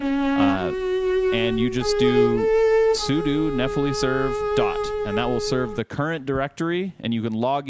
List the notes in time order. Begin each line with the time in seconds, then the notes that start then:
0.00 C#4
0.57 F#4
1.80 G#4
2.38 A4
2.98 G#4